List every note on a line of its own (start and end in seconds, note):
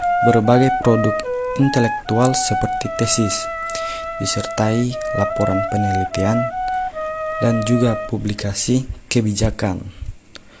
0.00 0.41 F5
0.42 0.82 F#5
0.82 1.23 D#5
1.23 1.60 B4
1.60 2.01 G#5
2.05 2.83 F#5
2.83 4.86 E5
4.90 5.29 D#5
5.29 5.68 E5
5.68 6.08 F#5
6.10 6.50 E5
6.50 6.90 F#5
6.92 8.13 D#5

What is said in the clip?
berbagai produk intelektual seperti tesis, disertai laporan penelitian, dan juga publikasi kebijakan.